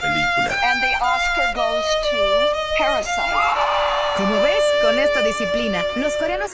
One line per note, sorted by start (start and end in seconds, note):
0.00 0.49 F5
0.49 1.00 G5
1.03 1.54 F5
1.55 2.03 D#5
2.03 2.53 D5
2.53 3.04 D#5
3.05 3.55 F5
3.55 6.47 D5